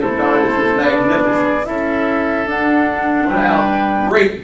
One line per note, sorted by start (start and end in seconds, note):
0.00 0.82 A3
0.00 0.79 E4
0.00 1.23 A4
0.00 0.83 C5
0.79 1.64 B3
0.79 1.61 D4
0.79 1.65 D5
1.24 1.65 G#4
1.64 2.46 C#4
1.64 2.46 E4
1.64 3.28 A4
1.64 2.47 E5
2.46 3.28 D4
2.46 4.11 D4
2.46 3.29 F#5
3.28 4.11 G3
3.28 4.10 B4
3.28 4.11 G5